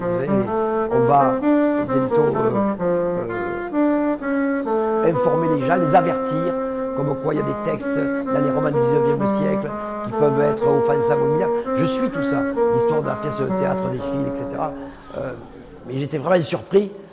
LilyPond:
\new Staff \with { instrumentName = "bassoon" } { \time 4/4 \tempo 4 = 129 f8 g8 a4 ais8 c'8 d'4 | c'8 ais8 a8 g8 f4 f'4 | d'4 cis'4 a4 b4 | c'2.~ c'8. gis16~ |
gis8. cis'4 c'4 ais4 g16~ | g8. gis4 a4 ais4~ ais16~ | ais4 c'4 cis'4 ais4 | gis4 fis4 cis2 | }